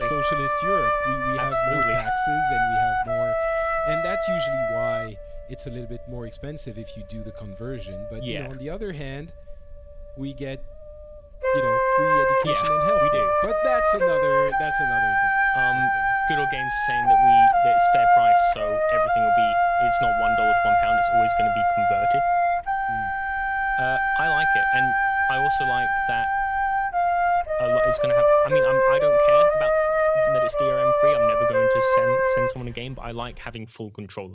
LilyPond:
\new Staff \with { instrumentName = "flute" } { \time 4/4 \tempo 4 = 59 d''4. e''8 fis''4 e''4~ | e''4 d''2.~ | d''2.~ d''16 c''8.~ | c''16 d''4 dis''8 c''8 g''4.~ g''16~ |
g''16 gis''8 g''8 f''4 dis''8 f''4~ f''16~ | f''2~ f''16 g''4.~ g''16~ | g''2~ g''8 f''8 dis''8 d''8 | c''8 d''8 dis''4 d''4 c''4 | }